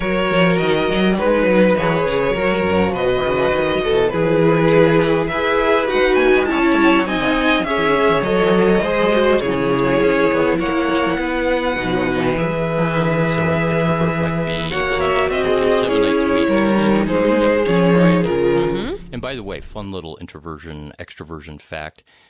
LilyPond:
<<
  \new Staff \with { instrumentName = "violin" } { \time 4/4 \tempo 4 = 102 cis''4 dis''4 b'4 cis''4~ | cis''4 dis''2 b'4~ | b'4 e''4 fis''8 gis''8 a''4 | gis''4 e''4 dis''2 |
cis''2 fis''2~ | fis''4 e''2.~ | e''4 fis''8 e''8 dis''4 cis''4~ | cis''4 c''4 cis''4 ais'4 | }
  \new Staff \with { instrumentName = "violin" } { \time 4/4 ais'2 b'2 | ais'4 b'4. a'8 gis'4~ | gis'4 b'2 cis''4 | dis''4 cis''2 c''4 |
gis'2 cis''4 b'4~ | b'1~ | b'4 cis''4 e''16 gis'4.~ gis'16 | ais'4 gis'2. | }
  \new Staff \with { instrumentName = "viola" } { \time 4/4 fis'2 dis'4 gis'4 | fis'2. e'4~ | e'4 gis'4 fis'4 e'4 | dis'4 gis'4 a'4 gis'8 fis'8 |
e'1 | dis'4 gis'2.~ | gis'4 fis'2 e'4~ | e'8 dis'4. cis'8 dis'8 f'4 | }
  \new Staff \with { instrumentName = "cello" } { \time 4/4 fis8 f8 dis8 fis8 gis8 fis8 e8 cis8 | fis8 fis,8 b,8 cis8 dis8 b,8 e4~ | e4 e'4 dis'4 cis'4 | c'4 cis'4 fis4 gis4 |
cis4 cis'8 b8 ais4 b4 | b,4 e2.~ | e4 ais4 c'4 cis'4 | g4 gis4 f4 cis4 | }
>>